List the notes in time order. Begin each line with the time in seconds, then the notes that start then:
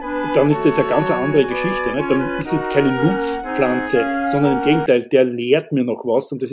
0.00 B3 D4 B4 G#5
0.47 A3 F#4 C#5 A5
0.97 F#3
1.21 G#5
1.47 B3 D5
1.95 C#4 F4 C#5
2.19 B4
2.43 D#4 F#4 A#4 F#5
2.91 A#3 C#4
3.42 C4 D#4 G#4
3.91 C#4 F5
4.39 A#3 A#4 F#5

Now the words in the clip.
dann ist das eine ganz andere Geschichte. Ne? Dann ist es keine Nutzpflanze, sondern im Gegenteil, der lehrt mir noch was und das